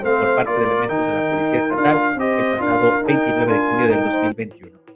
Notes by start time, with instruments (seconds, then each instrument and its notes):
0.00 tuba A3, trombone C4, horn C5, trumpet F5
0.44 tuba A#3, trombone F4, horn A#4, trumpet D5
0.88 tuba D#3, trombone D#4, trumpet G5
1.31 tuba D#4
1.69 trombone F4
1.76 tuba D4, trumpet F5
2.15 tuba C4, trombone G4, horn C5, trumpet D#5
2.58 tuba D4, trombone F4, horn A#4, trumpet F5
3.00 tuba D#4
3.06 trombone D#4, trumpet G5
3.47 tuba D4, trombone F4, trumpet G#5
3.89 trombone D#4, tuba D#4, trumpet G5
4.11 horn C5